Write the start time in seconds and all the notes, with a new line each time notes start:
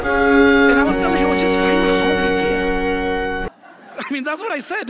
0.00 C#4 G#4 F5
0.86 F#3 A#4 F#5